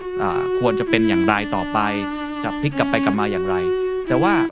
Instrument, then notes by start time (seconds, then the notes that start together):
viola
0.00 F#4
0.87 E4
1.35 D4
2.71 C#4
3.15 F#4
4.06 E4